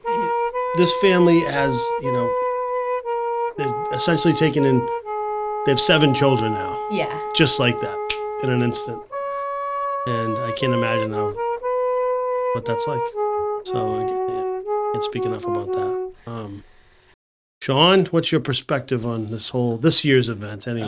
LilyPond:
\new Staff \with { instrumentName = "saxophone" } { \time 4/4 \tempo 4 = 119 ais'4 b'2 ais'4 | b'2 ais'4 gis'4~ | gis'4 ais'4 gis'2~ | gis'1~ |
gis'2 cis''2~ | cis''4 c''4 gis'8 ais'8 b'4~ | b'4 ais'4 gis'4 fis'4~ | fis'4 gis'4 fis'8 f'8 fis'4 | }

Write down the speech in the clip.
uh, this family has you know they've essentially taken in they have seven children now Yeah. just like that in an instant and i can't imagine how what that's like. So again yeah, can't speak enough about that. Um sean what's your perspective on this whole this year's event anyway?